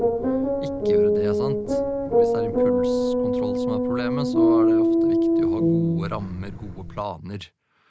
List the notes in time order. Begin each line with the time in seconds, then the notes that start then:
0.00 A#3
0.23 C4
0.42 C#4
0.80 G#3
1.68 C#4
2.10 A#3
2.53 B3
4.33 E4
5.58 E3